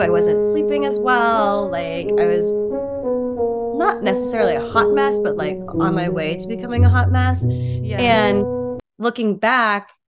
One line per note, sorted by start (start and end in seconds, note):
0.00 1.33 G#3
1.33 2.01 C#4
2.04 2.70 G#3
2.70 3.03 C#4
3.03 3.36 B3
3.36 4.03 A#3
4.03 4.37 B3
4.37 4.70 A#3
4.73 5.38 G#3
5.38 5.72 F#3
5.73 6.05 E3
6.05 6.72 F#3
6.75 7.41 F#2
7.41 8.08 B2
8.11 8.78 B3